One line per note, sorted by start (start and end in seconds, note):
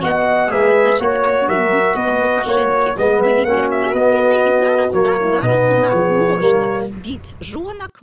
0.00 0.51 B3
0.00 0.49 F#4
0.00 0.51 D#5
0.00 0.51 F#5
0.49 0.99 G#3
0.49 0.98 G#4
0.49 1.00 B4
0.49 1.00 E5
0.99 1.47 A#3
0.99 2.96 F#4
0.99 1.48 C#5
1.47 1.95 F#3
1.47 1.96 A#4
1.47 1.96 E5
1.95 2.44 B3
1.95 2.45 B4
1.95 2.45 D#5
2.45 2.94 A#3
2.45 2.96 C#5
2.45 2.97 C#5
2.97 3.43 G#3
2.97 3.46 B3
2.97 3.48 B4
2.97 3.22 D#5
3.22 3.44 E5
3.43 3.93 A#3
3.43 3.95 C#4
3.43 5.20 F#4
3.43 3.69 F#5
3.70 3.94 E5
3.93 4.91 B3
3.93 4.92 B3
3.93 4.93 D#5
4.92 5.41 F#3
4.92 5.41 A#3
4.92 5.42 C#5
5.20 5.40 E4
5.40 5.90 B2
5.40 6.40 B3
5.40 5.89 D#4
5.40 5.88 D#5
5.88 6.41 F3
5.88 6.39 G#4
5.88 6.87 C#5
6.39 6.90 G3
6.39 6.89 A#3
6.39 6.89 A#4